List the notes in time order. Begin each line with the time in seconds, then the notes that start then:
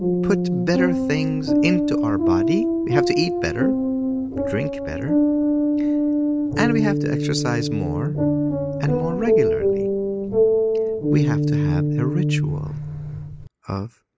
0.00 F3
0.73 C4
1.47 D4
2.19 E4
2.89 F4
3.58 C4
4.35 C#4
5.07 D4
6.52 D3
8.17 D4
8.49 C#4
8.88 B3
9.25 A3
9.59 G3
10.31 A3
11.01 D3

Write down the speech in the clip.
put better things into our body. We have to eat better, drink better, and we have to exercise more and more regularly. We have to have a ritual of